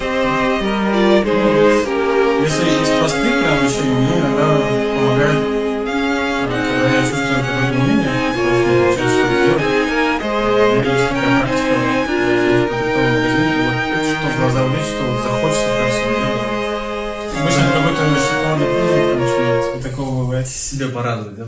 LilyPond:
<<
  \new Staff \with { instrumentName = "violin" } { \time 4/4 \tempo 4 = 97 dis''4. d''8 c''4 ais'4 | dis''4 f''4 dis''2~ | dis''4. f''4 fis''4 f''8 | fis''8 gis''2 fis''4 gis''8~ |
gis''8 dis''4 f''8 g''8 gis''4.~ | gis''8 g''2. dis''8~ | dis''1 | f''4 fis''4 dis''4 cis''4 | }
  \new Staff \with { instrumentName = "violin" } { \time 4/4 c''4 ais'4 gis'4 g'4 | gis'1~ | gis'1~ | gis'4. cis''8 c''8 ais'4 gis'8 |
ais'8 c''4 gis'8 ais'8 c''4 ais'8~ | ais'2.~ ais'8 c''8~ | c''1 | cis''8 c''16 cis''4~ cis''16 c''4 ais'4 | }
  \new Staff \with { instrumentName = "viola" } { \time 4/4 g'4. f'8 dis'4 cis'4 | dis'4 cis'4 c'2~ | c'4. cis'4 dis'4 cis'8~ | cis'4 dis'8 f'4 fis'8 f'8 dis'8~ |
dis'8 gis'4 cis'4 dis'4 f'8~ | f'8 dis'2.~ dis'8~ | dis'8 gis'2.~ gis'8~ | gis'4 cis'8 dis'8 f'2 | }
  \new Staff \with { instrumentName = "cello" } { \time 4/4 c'4 g4 gis4 ais4 | c'4 cis'4 gis2~ | gis4. cis'4 c'4 cis'8~ | cis'4 c'8 ais4 dis'8 cis'8 c'8 |
ais8 gis4 cis'4 c'4 d'8~ | d'8 dis'2 dis4 gis8~ | gis1 | cis'4 ais4 a4 ais4 | }
>>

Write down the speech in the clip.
Ну, если из простых прям вещей, мне иногда помогает, когда я чувствую какое-то уныние из-за того, что не получается что-то сделать. У меня есть такая практика, я иду в продуктовый магазин, и вот что в глаза увидеть, что вот захочется прям сильно, я беру. Обычно Да. это какой-то шоколадный пудинг, там что-нибудь типа такого бывает. Себе порадовать, да?